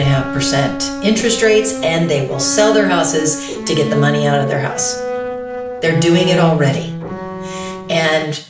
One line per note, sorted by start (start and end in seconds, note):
0.01 1.18 C#4
1.20 2.32 C4
2.32 3.50 C#4
3.55 4.68 A3
4.68 5.85 B3
5.85 7.03 E3
7.07 8.24 F#3